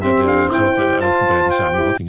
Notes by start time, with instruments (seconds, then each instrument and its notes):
0.00 trombone C4, tuba C4, horn G4, trumpet E5
0.23 tuba D4, trumpet F5
0.50 tuba E4, horn C5, trumpet G5
0.76 trombone G4
1.00 tuba F4, trombone F4, trumpet A5
1.50 trumpet G5
1.73 tuba E4, trombone G4